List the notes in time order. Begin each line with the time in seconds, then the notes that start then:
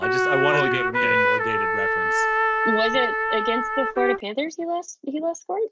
0.01 F#4
0.93 B4
1.39 A4
3.96 G4